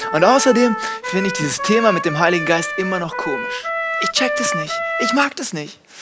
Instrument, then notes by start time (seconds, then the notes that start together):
trumpet
0.00 A4
1.02 B4
1.57 C#5
2.03 D5
3.11 B4
3.63 E5
4.16 D5
4.68 E5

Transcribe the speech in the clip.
Und außerdem finde ich dieses Thema mit dem Heiligen Geist immer noch komisch. Ich check das nicht. Ich mag das nicht.